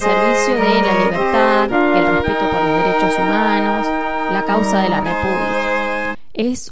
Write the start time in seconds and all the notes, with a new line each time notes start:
0.00 G#3 G#4 C5 D#5
0.56 G3 A#4
0.82 C#5
1.13 C4 G4 C5
1.67 D4 F4 A#4 F5
2.23 D#4 G5
4.46 G3 A#5
5.04 G#3 C5 G#5